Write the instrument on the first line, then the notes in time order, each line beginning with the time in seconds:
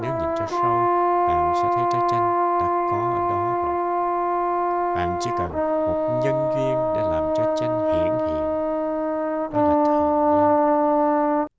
trombone
0.00 E4
0.50 F4
5.52 D#4
9.50 D4